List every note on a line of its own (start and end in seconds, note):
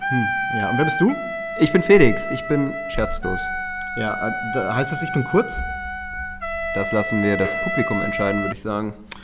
0.00 1.07 G5
1.08 3.21 E5
3.21 6.40 F#5
6.40 8.52 E5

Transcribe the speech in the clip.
Hm. Ja, und wer bist du? Ich bin Felix, ich bin scherzlos. Ja, äh, da heißt es, ich bin kurz? Das lassen wir das Publikum entscheiden, würde ich sagen.